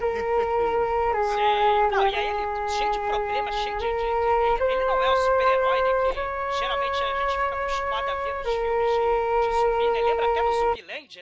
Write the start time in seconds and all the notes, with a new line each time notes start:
0.00 A#4
1.13 G#4
1.91 G4
2.12 G#4
3.80 A#4
4.59 C5
6.15 C#5
8.44 A#4